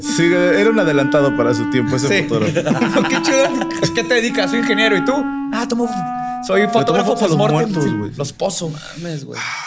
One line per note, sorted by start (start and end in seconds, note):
0.00 2.69 D4
2.72 4.23 E4
4.23 5.77 C#4
5.77 6.49 B3
6.49 7.26 A#3
7.29 7.67 B3
7.69 8.07 D#4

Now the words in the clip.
Sí, era un adelantado para su tiempo ese Sí. fotógrafo. Qué chido. ¿Qué te dedicas? Soy ingeniero. ¿Y tú? Ah, tomo... Soy fotógrafo a los muertos, güey. Los pozo. Mames, güey.